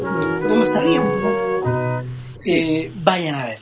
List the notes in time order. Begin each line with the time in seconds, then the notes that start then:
0.00 F#3 C#4 F#4 A#4
0.21 E3
0.39 D#3 B3 B4
0.82 E3 G#4 C#5
1.03 C#3
1.20 F#3 A#3 F#4
1.63 B2 D#4 B4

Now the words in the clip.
Mm. Pero lo sabíamos ¿no? Sí. Eh, vayan a ver.